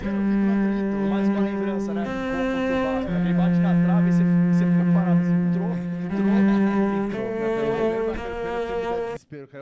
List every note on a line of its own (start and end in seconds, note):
0.02 2.04 G3
2.04 3.06 C4
3.07 6.09 F3
6.09 7.11 G3
7.12 8.14 A3
8.16 9.17 A#3